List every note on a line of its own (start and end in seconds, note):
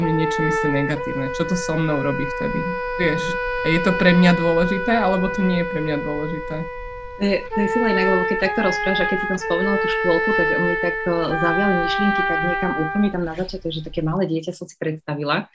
0.00 0.94 A4
0.94 7.50 B4
7.50 8.43 A4
8.43 9.37 G#4
9.40 11.28 A4
11.29 13.17 G4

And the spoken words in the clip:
mne niečo myslí negatívne, čo to so mnou robí vtedy, vieš? A je to pre mňa dôležité, alebo to nie je pre mňa dôležité? To je, to je sila inak, lebo keď takto rozprávaš a keď si tam spomenula tú škôlku, tak mi tak uh, zaviali myšlienky tak niekam úplne tam na začiatok, že také malé dieťa som si predstavila.